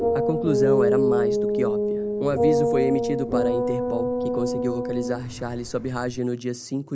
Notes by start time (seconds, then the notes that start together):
0.00 A#3
0.43 G#3
2.35 A#3
3.31 B3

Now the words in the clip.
a conclusão era mais do que óbvia. Um aviso foi emitido para a Interpol, que conseguiu localizar Charles Sobhraj no dia 5